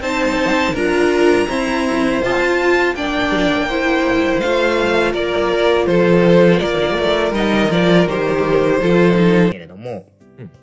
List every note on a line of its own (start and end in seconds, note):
0.00 0.73 C4
0.00 0.76 D#4
0.00 0.73 C5
0.00 0.75 A5
0.73 1.47 D4
0.73 1.47 F4
0.73 1.46 A#4
0.73 2.21 A#5
1.47 2.21 C4
1.47 2.22 E4
1.47 2.95 C5
2.21 2.94 F4
2.21 2.95 F4
2.21 2.95 A5
2.95 4.41 A#3
2.95 3.69 D4
2.95 3.68 D5
2.95 4.39 G5
3.68 4.43 E4
3.68 5.12 C5
4.39 5.13 A3
4.39 7.33 F4
4.39 5.13 F5
5.12 5.86 A#3
5.12 5.85 A#4
5.12 5.86 D5
5.86 6.60 F3
5.86 6.59 A4
5.86 6.59 C5
6.59 6.98 A#3
6.59 8.79 A#4
6.59 7.32 D5
6.98 7.31 A3
7.31 7.68 G3
7.31 7.70 D#4
7.31 7.71 D#5
7.69 8.06 F3
7.69 8.08 F4
7.69 8.08 D5
8.07 8.80 D#3
8.07 8.81 G4
8.07 9.52 C5
8.81 9.52 F3
8.81 9.14 F4
8.81 9.52 A4
9.14 9.50 D#4